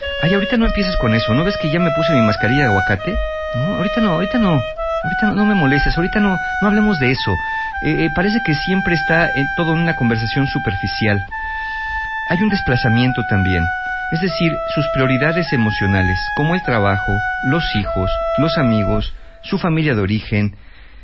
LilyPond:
\new Staff \with { instrumentName = "clarinet" } { \time 4/4 \tempo 4 = 101 cis''4 dis''2 e''4 | fis''4 dis''2. | e''8 fis''8 g''4 fis''2 | a''4 g''2.~ |
g''2. a''4~ | a''4 g''4 fis''2 | e''2 gis''2 | fis''2 e''2 | }